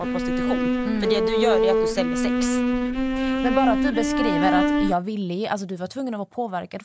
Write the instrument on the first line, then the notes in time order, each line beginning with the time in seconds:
viola
0.02 B3
1.02 A3
1.96 B3
2.93 C4
3.93 D4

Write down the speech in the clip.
av prostitution. För det du gör är att du säljer sex. Men bara att du beskriver att jag ville, alltså du var tvungen att vara påverkad